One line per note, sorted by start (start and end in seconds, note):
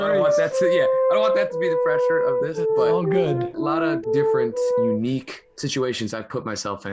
0.00 0.50 D5
0.50 1.49 C5
1.49 2.50 B4
2.53 3.02 A4
3.02 3.25 G4
3.25 3.50 F4
3.53 4.03 E4
4.03 4.52 A4
4.52 5.02 B4